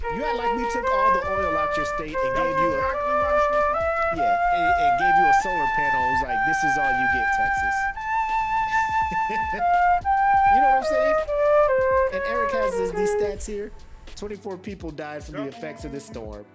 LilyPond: \new Staff \with { instrumentName = "flute" } { \time 4/4 \tempo 4 = 144 ais'2 c''4 d''4~ | d''4 c''2 d''4~ | d''4 e''4 f''2 | g''4 a''2 g''4~ |
g''2. a''4~ | a''2. f''4 | g''2 dis''4 d''4 | c''4 cis''4 c''8 ais'8 gis'4 | }